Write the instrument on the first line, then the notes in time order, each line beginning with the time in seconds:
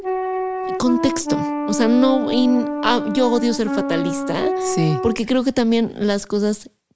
saxophone
0.00 F#4
0.81 E4
1.21 D4
3.61 C#4
4.36 F#4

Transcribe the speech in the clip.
contexto. O sea, no, y, ah, yo odio ser fatalista Sí. porque creo que también las cosas